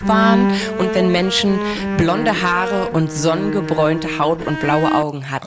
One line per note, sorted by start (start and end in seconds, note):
0.02 0.59 G3
0.59 1.18 A3
1.19 1.47 A#3
1.47 1.76 G#3
1.78 2.04 G3
2.04 2.33 D#3
2.36 2.92 A#3
2.92 4.39 D#3
4.44 5.03 D#4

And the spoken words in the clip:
waren und wenn Menschen blonde Haare und sonnengebräunte Haut und blaue Augen hatten.